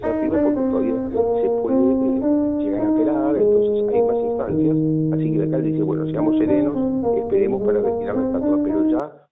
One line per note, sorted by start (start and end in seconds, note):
0.02 0.30 D#4
0.33 0.55 D4
0.55 1.11 C4
1.14 1.68 A#3
1.68 2.21 C4
2.21 2.77 D4
2.78 3.34 D#4
3.36 3.92 G#3
3.92 4.48 A#3
4.49 6.17 D#3
6.17 6.45 D#4
6.47 6.74 D4
6.74 7.02 C4
7.02 7.30 A#3
7.31 7.59 G3
7.59 7.83 G#3
7.83 8.11 A#3
8.13 8.41 C4
8.41 8.69 D4
8.69 8.97 D#4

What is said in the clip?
sea firme porque todavía se puede eh, llegar a apelar, entonces hay más instancias. Así que el alcalde dice, bueno, seamos serenos, esperemos para retirar la estatua, pero ya